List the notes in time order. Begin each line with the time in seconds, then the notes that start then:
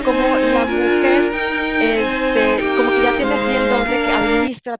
0.00 C4 D#4 C5 G#5
0.66 D4 F4 A#4
1.31 D#4 G5
1.94 C4 C5 G#5
2.57 A#3 G4 G5
3.19 G#3 C5 F5
3.86 A#3 D4 A#4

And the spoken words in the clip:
como la mujer, este, como que ya tiene así el don de que administra